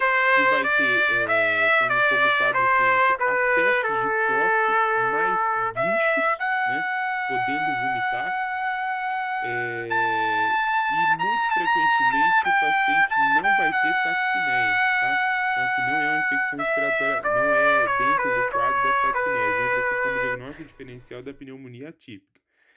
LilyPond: \new Staff \with { instrumentName = "trumpet" } { \time 4/4 \tempo 4 = 94 c''4 d''4 e''4 d''4 | c''4 b'4 a'2~ | a'4 e''4 fis''2~ | fis''2.~ fis''8 a''8~ |
a''4. ais''8 a''16 ais''8. a''8 g''8~ | g''8 a''8 g''8 fis''2~ fis''8~ | fis''2 e''4 d''4 | cis''8 b'8 cis''4 b'2 | }